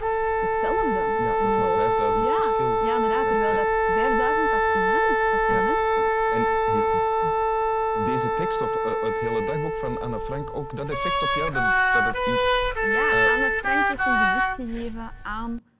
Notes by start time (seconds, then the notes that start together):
0.00 A4
10.90 C#5
11.53 F#4
12.13 B4
12.75 A4
13.63 G4
13.98 F#4